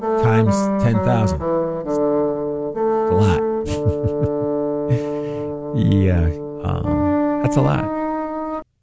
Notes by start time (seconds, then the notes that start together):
0.00 A3
0.44 G3
0.92 F#3
1.38 E3
1.83 D3
2.73 A3
3.64 D3
6.82 D4
7.72 D#4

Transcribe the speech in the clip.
times 10,000? It's, a lot. yeah, uh, that's a lot